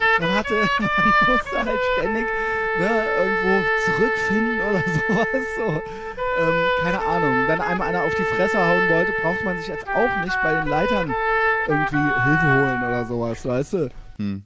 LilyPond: \new Staff \with { instrumentName = "oboe" } { \time 4/4 \tempo 4 = 146 a'8 b'8 cis''4 d''4. cis''8 | b'4 a'2.~ | a'1~ | a'2. b'4~ |
b'4 a'4. gis'8 a'4~ | a'1 | g'4 fis'4 b'4 a'4~ | a'8 g'8 fis'2. | }